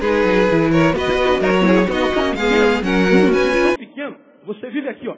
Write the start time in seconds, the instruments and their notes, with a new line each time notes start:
0.00 cello G#3, viola D#4, violin G#4 B4
0.24 cello F#3
0.50 cello E3, viola E4
0.71 violin A#4 C#5
0.93 cello B3, viola F#4, violin B4 D#5
1.40 cello F#3, violin A#4 C#5
1.61 viola E4, violin G#4
1.88 cello B3, viola D#4, violin F#4 D#5
2.14 cello A#3, viola C#4
2.35 cello G#3, viola B3, violin G#4 F5
2.82 cello F#3, viola C#4, violin A#4 F#5
3.08 viola F#4
3.28 cello C#4, violin B4 G#5
3.53 viola F4